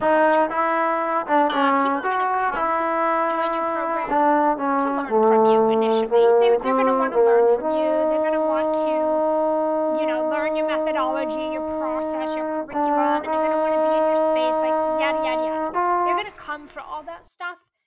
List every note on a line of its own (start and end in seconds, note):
0.00 0.50 D#4
0.50 1.26 E4
1.26 1.52 D4
1.53 2.03 C#4
2.03 2.54 F#4
2.55 4.07 E4
4.09 4.57 D4
4.57 5.08 C#4
5.08 6.08 A3
6.08 6.59 A#3
6.62 7.12 C4
7.12 7.59 A#3
7.59 12.68 D#4
12.73 13.23 D4
13.24 15.73 D#4
15.73 16.24 F4